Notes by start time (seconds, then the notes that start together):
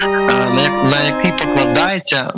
0.00 G3 G4 D#5 A#5
0.46 F4 D5
0.91 C4 D#4 C5 G#5
1.41 D4 F4